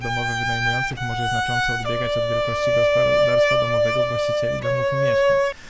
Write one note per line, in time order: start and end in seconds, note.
0.00 0.92 G5
0.97 1.84 F#5
1.84 4.61 D5
4.62 5.53 C#5